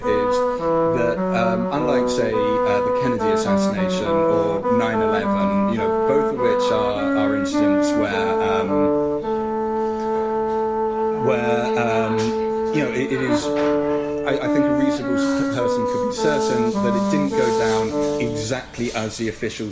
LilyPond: \new Staff \with { instrumentName = "bassoon" } { \time 4/4 \tempo 4 = 104 b4 e4 fis4 b,4 | b4. a8 g8 fis8 e4 | b8 a8 g4 a4 b4 | cis'4 d'4 a4 d4 |
a1~ | a2. d'16 d8.~ | d4 d'4 cis'4 b4 | a4 g4 a4 d4 | }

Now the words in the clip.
is that, um, unlike, say, uh, the Kennedy assassination or 9 11, you know, both of which are, are incidents where, um, where um, you know, it, it is I, I, think a reasonable person could be certain that it didn't go down exactly as the official